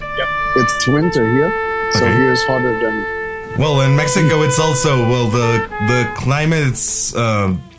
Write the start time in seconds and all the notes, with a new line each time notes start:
0.00 D5
1.01 A4
3.61 B4
5.41 A4
5.70 G#4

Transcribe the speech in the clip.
Yeah. It's winter here, so Okay. here is hotter than Well, in Mexico, it's also well the the climate's uh,